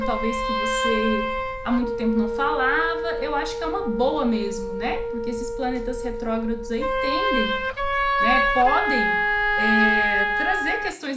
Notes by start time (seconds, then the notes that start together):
0.00 C5
1.81 A#4
6.80 C5
7.76 C#5
8.64 G#4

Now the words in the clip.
talvez que você há muito tempo não falava. Eu acho que é uma boa mesmo, né? Porque esses planetas retrógrados aí tendem, né? Podem é, trazer questões,